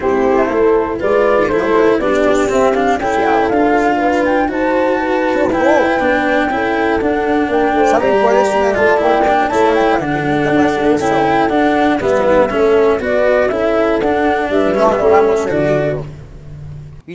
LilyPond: <<
  \new Staff \with { instrumentName = "flute" } { \time 4/4 \tempo 4 = 120 c''2 d''4 c''4 | d''4 e''8 f''8 g''4 f''4~ | f''8 g''8 a''2 g''4~ | g''2 fis''4 g''4 |
ais''4. a''8 g''4 a''8 g''8 | fis''2 g''4 fis''4 | e''2 d''4 e''4 | fis''4 e''2 d''4 | }
  \new Staff \with { instrumentName = "horn" } { \time 4/4 g'4 a'4 b'4 a'4 | g'2 a'2 | b'4 c''4 b'2~ | b'4 a'2 ais'8 c''8 |
d''2. cis''4 | a'1 | b'4 a'4 b'4 a'4~ | a'4 b'4 a'2 | }
  \new Staff \with { instrumentName = "cello" } { \time 4/4 e'2 f'4 e'4 | d'4 c'8 d'8 e'4 f'4~ | f'4 fis'2 e'4 | d'4 e'4 d'2 |
g'4. f'8 e'8 d'8 e'4 | d'2 e'4 d'4 | b4 cis'4 fis'4 e'4 | d'4. cis'16 b16 cis'4 fis'4 | }
  \new Staff \with { instrumentName = "tuba" } { \time 4/4 c'4 a4 gis4 a4 | b4 c'4 cis'4 d'4~ | d'4 dis'2 e'4 | b4 cis'4 d'4 ais8 a8 |
g4. a8 ais4 a4 | d4 d'4 cis'4 d'4 | g4 a4 b4 cis'4 | d'4 g4 a4 d4 | }
>>